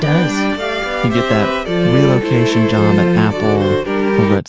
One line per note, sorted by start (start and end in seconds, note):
0.00 0.27 B3
0.00 0.59 D4
0.00 1.09 D5
0.00 0.56 G5
0.27 0.55 G3
0.55 0.82 A3
0.55 1.67 G4
0.55 1.10 F5
0.84 1.10 B3
1.09 1.64 C4
1.09 1.37 C5
1.09 1.65 E5
1.37 1.64 B4
1.64 1.93 F3
1.64 2.21 F4
1.64 3.82 A4
1.64 2.19 D5
1.93 2.21 G3
2.22 2.77 A3
2.22 2.73 E4
2.22 3.30 C5
2.73 3.30 F3
2.73 3.27 F4
3.30 3.84 D3
3.30 3.84 F#4
3.30 3.57 D5
3.59 3.85 C5
3.84 4.38 G3
3.84 4.11 D4
3.84 4.38 G4
3.84 4.38 A#4
4.15 4.38 D#4